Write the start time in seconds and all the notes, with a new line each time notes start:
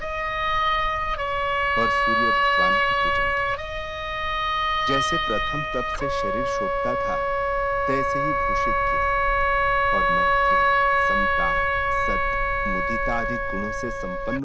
0.00 D#5
1.17 C#5
3.57 D#5
5.99 C#5